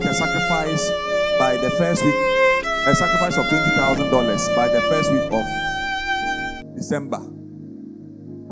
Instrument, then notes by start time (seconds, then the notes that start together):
violin
0.00 F5
0.65 D5
1.96 C5
2.63 E5
3.29 F5
3.97 D5
5.32 G5